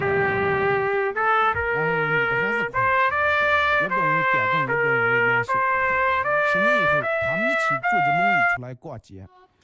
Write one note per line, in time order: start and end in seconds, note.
0.00 1.15 G4
1.15 1.54 A4
1.54 2.71 A#4
2.73 3.10 C5
3.10 3.88 D5
3.90 4.68 C5
4.68 5.45 A#4
5.48 6.24 C5
6.24 7.02 D5
7.02 7.80 E5
7.82 8.57 F5